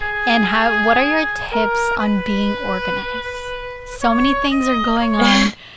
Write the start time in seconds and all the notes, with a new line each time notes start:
0.00 G#4
1.51 A#4
1.99 B4
4.00 C#5
4.50 D#5
5.00 C#5